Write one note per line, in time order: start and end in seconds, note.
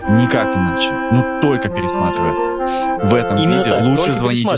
0.00 1.68 C4
0.00 1.70 E4
0.00 4.25 C5
0.00 1.69 G5
1.68 1.89 F3
1.68 2.77 F4
1.68 2.57 A5
1.92 2.12 G3
2.12 2.33 A3
2.35 2.56 A#3
2.57 2.96 C4
2.57 2.98 G5
2.77 2.97 E4
2.96 4.23 F3
2.96 4.23 A4
2.96 4.25 F5